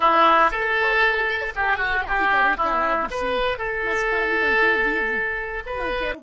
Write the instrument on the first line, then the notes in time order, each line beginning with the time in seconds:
oboe
0.00 E4
0.50 A4
1.55 G4
1.77 F#4
2.07 G4
2.57 E4
3.10 B4
3.58 A4
5.66 B4